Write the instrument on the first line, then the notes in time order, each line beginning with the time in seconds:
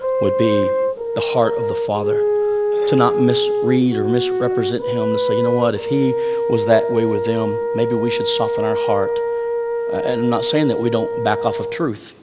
horn
0.00 C5
0.97 A#4
1.92 G#4
3.80 F#4
4.77 B4
5.74 A#4